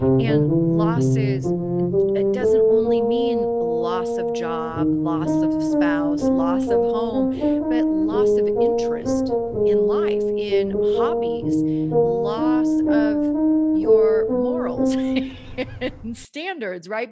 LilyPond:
\new Staff \with { instrumentName = "tuba" } { \time 4/4 \tempo 4 = 126 c8 d8 e4 c4 f4 | g4 a4 ais2~ | ais2 dis4 dis'4 | d'4 c'4 ais4 c'8 d'8 |
dis'4 gis4 ais4 c'8 ais8 | gis2 g8 gis8 ais4 | dis4 ais4 dis'4 d'4 | dis'4 a4 b4 c'4 | }